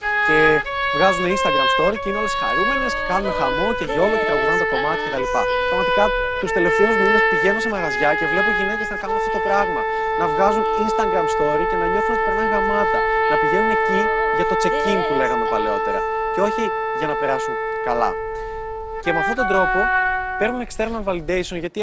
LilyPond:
\new Staff \with { instrumentName = "oboe" } { \time 4/4 \tempo 4 = 93 gis'4 cis''4 c''4 cis''4~ | cis''4 b'4 a'2 | b'2 a'2 | gis'2 a'2~ |
a'1~ | a'1~ | a'1~ | a'4. g'8 fis'2 | }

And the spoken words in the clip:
και βγάζουν Instagram story και είναι όλες χαρούμενες και κάνουν χαμό και γιόλο και τραγουδάνε το κομμάτι κτλ. Πραγματικά τους τελευταίους μήνες πηγαίνω σε μαγαζιά και βλέπω γυναίκες να κάνουν αυτό το πράγμα. Να βγάζουν Instagram story και να νιώθουν ότι περνάνε γαμάτα. Να πηγαίνουν εκεί για το check-in που λέγαμε παλαιότερα. Και όχι για να περάσουν καλά. Και με αυτόν τον τρόπο παίρνουν external validation γιατί